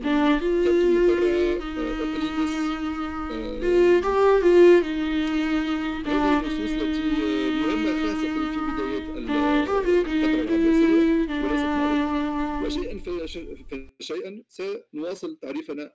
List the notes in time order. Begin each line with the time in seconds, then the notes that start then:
0.03 D4
0.40 F4
1.59 D#4
3.62 F4
4.02 G4
4.41 F4
4.82 D#4
6.05 D4
6.43 D#4
9.28 D4
9.66 G4
9.84 F4
10.05 D#4
10.48 E4
11.27 D4